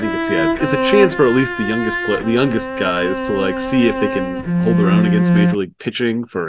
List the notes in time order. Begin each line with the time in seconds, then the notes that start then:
0.00 E4
0.59 C4
1.09 F4
2.21 C4
4.45 F3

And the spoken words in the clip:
think it's yeah, it's, it's a chance for at least the youngest play, the youngest guys to like see if they can hold their own against major league pitching for